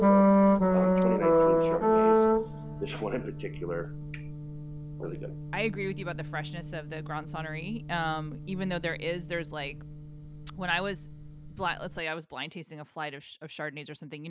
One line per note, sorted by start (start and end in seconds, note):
0.00 0.59 G3
0.59 1.19 F#3
1.19 1.79 E3
1.80 2.38 A3
2.38 11.98 D3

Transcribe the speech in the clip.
So um, 2019 Chardonnays, this one in particular, really good. I agree with you about the freshness of the Grand Sonnerie. Um, even though there is, there's like when I was blind let's say i was blind tasting a flight of, of chardonnays or something you